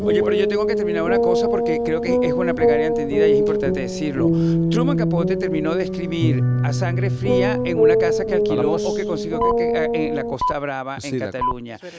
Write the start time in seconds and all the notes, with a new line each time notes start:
0.00 G#3
1.05 A#3
2.06 B3
2.58 A#3
3.10 G#3
3.64 F#3
4.16 E3
5.18 F#3
6.20 B2
7.26 B3
7.75 A3
8.27 G#3
9.31 A#3